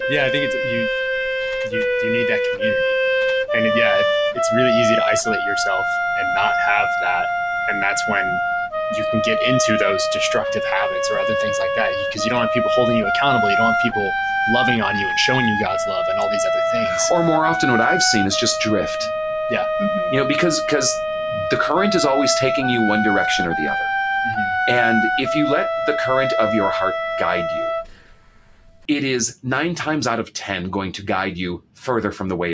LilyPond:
\new Staff \with { instrumentName = "clarinet" } { \time 4/4 \tempo 4 = 69 c''2 b'4 c''4 | d''4 e''4 f''2~ | f''2 dis''2 | cis''2 dis''4 f''4 |
g''4 gis''4 e''2 | fis''4 dis''2.~ | dis''4 e''4 fis''4 g''4 | fis''4 e''2. | }